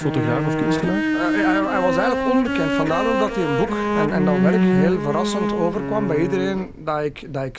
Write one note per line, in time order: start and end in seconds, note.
0.00 0.82 D#3
0.83 1.64 D#4
1.64 2.45 C4
2.45 2.86 C#4
2.89 3.28 C4
3.28 3.68 A#3
3.68 4.09 G#3
4.09 4.91 F#3
4.92 5.73 G#3
5.73 6.56 C#3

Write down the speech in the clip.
fotograaf of kunstenaar? Uh, hij, hij, was eigenlijk onbekend. Vandaar ook dat hij een boek en, en dat werk heel verrassend overkwam bij iedereen dat ik, dat ik